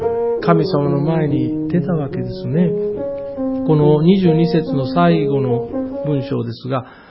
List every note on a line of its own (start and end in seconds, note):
0.00 0.41 A#3
0.41 0.61 G#3
0.61 0.82 F#3
0.83 1.26 F3
1.28 1.71 D#3
1.71 2.11 C#3
2.11 2.52 F#3
2.52 2.95 G#3
2.96 3.36 C#4
3.36 3.78 C4
3.80 4.22 F3
4.24 4.66 A#3
4.66 5.07 C4
5.07 5.48 G#3
5.48 5.69 A#3
5.72 5.91 C4
5.91 6.33 C#4